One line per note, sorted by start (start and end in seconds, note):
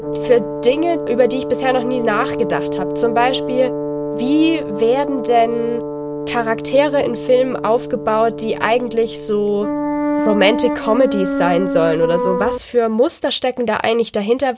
0.00 9.59 D3
9.59 10.78 D4
10.78 11.98 C#4
11.98 12.58 B3